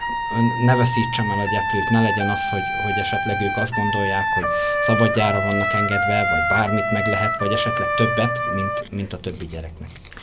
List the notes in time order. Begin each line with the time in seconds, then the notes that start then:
0.00 A#5
1.46 A5
2.19 G5
3.71 A5
4.42 D5
5.17 E5
5.90 F5
6.66 E5
7.39 D5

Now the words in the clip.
ne veszítsem el a gyeplőt, ne legyen az, hogy, hogy esetleg ők azt gondolják, hogy szabadjára vannak engedve, vagy bármit meg lehet, vagy esetleg többet, mint, mint a többi gyereknek.